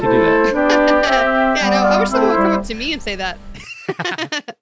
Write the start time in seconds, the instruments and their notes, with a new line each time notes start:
0.00 bassoon A3, clarinet E4, oboe A4, flute C5
0.50 bassoon B3, clarinet D4, oboe G4, flute D5
1.04 clarinet C4, bassoon C4, flute E5
1.57 bassoon G3, clarinet B3, flute D5
1.82 oboe F4
2.07 bassoon A3, clarinet C4, oboe E4, flute C5
2.32 bassoon G3, clarinet E4